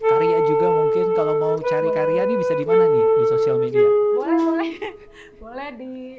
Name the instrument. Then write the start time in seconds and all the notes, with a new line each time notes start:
saxophone
0.00 A4
1.61 B4
2.65 A4
3.70 G#4
4.22 E4